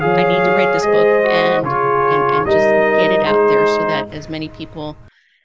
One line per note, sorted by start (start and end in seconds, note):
0.00 0.42 F3
0.00 1.22 G#4
0.00 0.84 C#5
0.00 0.81 F5
0.42 0.82 F#3
0.82 1.61 G#3
0.82 1.66 C5
0.82 1.63 D#5
1.22 1.63 F#4
1.61 2.42 C#3
1.61 2.45 F4
1.61 2.47 G#4
1.61 2.45 C#5
2.44 3.25 G3
2.44 4.08 D#4
2.44 3.26 A#4
2.44 3.25 D#5
3.25 4.06 G#3
3.25 4.07 G#4
3.25 4.06 C5